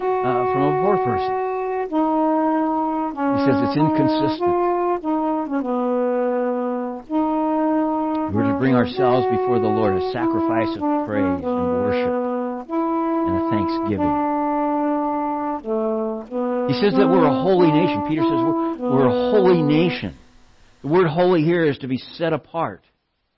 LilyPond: \new Staff \with { instrumentName = "saxophone" } { \time 4/4 \tempo 4 = 96 fis'2. dis'4~ | dis'4 cis'4 dis'4 f'4 | dis'8. cis'16 b2~ b16 dis'8.~ | dis'4~ dis'16 cis'8 b8 fis'4.~ fis'16~ |
fis'16 e'4 d'8 cis'8 b4.~ b16~ | b16 e'2 d'4.~ d'16~ | d'4 a4 b4 c'4 | d'4 e'4 b2 | }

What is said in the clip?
uh, from a poor person. He says it's inconsistent. We're to bring ourselves before the Lord a sacrifice of praise and worship and a thanksgiving. He says that we're a holy nation. Peter says we're, we're a holy nation. The word holy here is to be set apart.